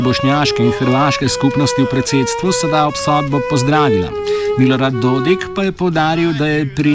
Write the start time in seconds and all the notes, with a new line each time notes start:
0.00 C#5
0.42 G#4
0.81 C#5
1.24 B4
2.05 A#4
2.45 B4
2.89 C#5
3.30 B4
3.71 A4
4.09 G#4
4.91 F#4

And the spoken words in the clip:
bošnjaške in hrvaške skupnosti v predsedstvu, so da obsodbo pozdravila. Milorad Dodik pa je povdaril, da je pri